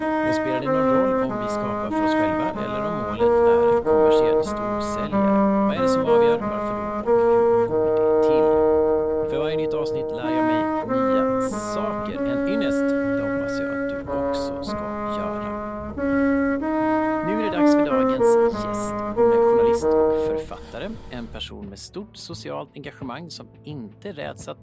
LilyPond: \new Staff \with { instrumentName = "bassoon" } { \time 4/4 \tempo 4 = 94 dis'4 c'4 gis4 dis'4 | gis4 ais4 dis4 gis4 | g4 c'8 ais8 gis4 ais4 | dis1 |
dis'4 c'4 gis4 cis'4~ | cis'2 cis4 gis4~ | gis4 cis'4 dis'4. d'8 | c'8 ais8 gis4 ais4 dis4 | }